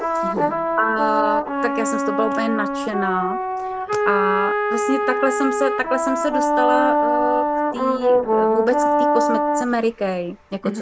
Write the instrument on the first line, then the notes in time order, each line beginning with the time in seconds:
trombone
0.00 E4
0.38 D4
0.50 E4
0.97 D4
1.46 C#4
2.92 F#4
3.88 G#4
5.83 E4
6.30 D4
7.77 C4
7.99 B3
8.23 A3
8.70 D4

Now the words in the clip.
Mm-hmm. A tak já jsem z toho byla úplně nadšená. A vlastně takhle jsem se, takhle jsem se dostala uh, k tý, vůbec k té kosmetice Mary Kay, jako mm-hmm.